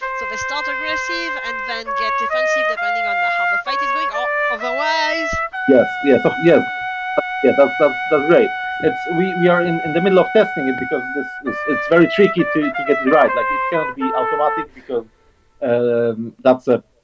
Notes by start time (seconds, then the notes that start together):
0.01 C5
1.85 C#5
2.29 D#5
2.76 F5
3.65 C#5
4.12 D5
4.59 E5
5.52 F#5
11.45 D5
11.91 E5
12.38 D5
12.61 E5
12.73 F5
12.85 E5
13.06 D5
13.27 C5
13.72 B4
14.00 A4